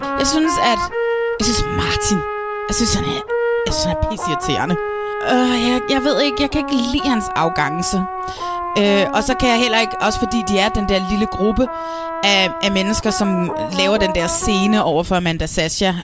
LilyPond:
\new Staff \with { instrumentName = "trombone" } { \time 4/4 \tempo 4 = 129 cis'4 f'4 ais'4 gis'4~ | gis'2. ais'4 | dis'4 f'8 fis'8 gis'2~ | gis'2 cis'4 fis'4~ |
fis'2 f'4 cis'4 | fis'1~ | fis'4 e'2. | fis'8 e'8 dis'8 cis'8 dis'8 e'8 fis'4 | }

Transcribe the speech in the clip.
Jeg synes, at... Jeg synes, Martin... Jeg synes, han er, jeg synes, han er pisseirriterende. Uh, jeg, jeg ved ikke, jeg kan ikke lide hans afgangse. Uh, og så kan jeg heller ikke, også fordi de er den der lille gruppe af, af mennesker, som laver den der scene over for Amanda Sasha.